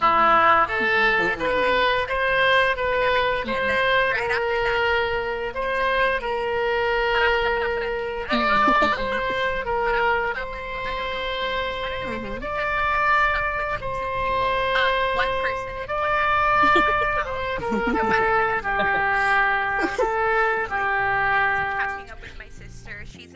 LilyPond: \new Staff \with { instrumentName = "oboe" } { \time 4/4 \tempo 4 = 87 e'4 a'4 b'4 c''4 | b'4 c''4 ais'2 | c''4 ais'2. | d''4 c''4 ais'4 c''4~ |
c''2 d''2 | c''2. d''4~ | d''4 c''8 ais'8 a'4 g'4~ | g'4 a'4 g'2 | }